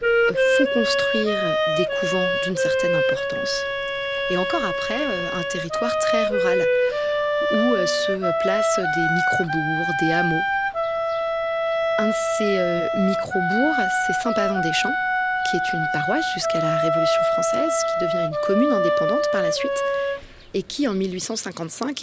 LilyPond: \new Staff \with { instrumentName = "clarinet" } { \time 4/4 \tempo 4 = 95 ais'8 c''8 cis''4 dis''4 cis''4 | c''4 cis''2.~ | cis''4 dis''4 b'4 d''4~ | d''4 e''4 fis''4 g''4~ |
g''4 e''2.~ | e''4 fis''4. e''8 fis''4~ | fis''2 e''2~ | e''4 d''2 cis''4 | }